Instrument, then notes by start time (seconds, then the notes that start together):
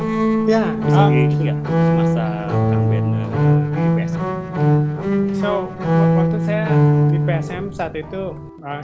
double bass
0.00 A3
0.83 D3
1.68 E3
2.50 A2
3.34 D3
3.74 E3
4.17 F#3
4.56 D3
5.02 G3
5.40 F#3
5.83 E3
6.66 D3